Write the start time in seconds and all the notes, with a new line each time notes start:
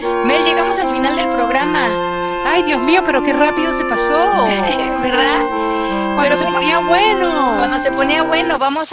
0.00 A#3 F4 C#5 G5
0.79 C4 E4 C5
1.17 F5
1.58 F3 F4 A5
2.36 F4
2.75 E4
3.12 D4 D5
3.54 C4
3.90 A#3 G5
4.31 G3
4.68 C4 E4 C5
5.11 A#3 D4
5.48 A3 E4
5.88 G3
6.24 F3 F4 A5
7.03 C4 G5
7.45 D4
7.82 C3 E4
8.18 A#4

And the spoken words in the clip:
Mel, llegamos al final del programa. Ay, Dios mío, pero qué rápido se pasó. ¿Verdad? Cuando se ponía bueno. Cuando se ponía bueno, vamos